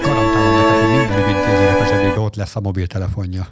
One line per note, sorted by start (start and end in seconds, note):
0.00 1.10 A3
0.00 1.07 E4
0.00 1.08 C#5
0.00 1.10 A5
1.08 2.17 B3
1.08 2.16 D4
1.08 2.16 B4
1.08 2.17 G#5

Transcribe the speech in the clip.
Garantálom neked, hogy minden ügyintézőnek a zsebébe ott lesz a mobiltelefonja.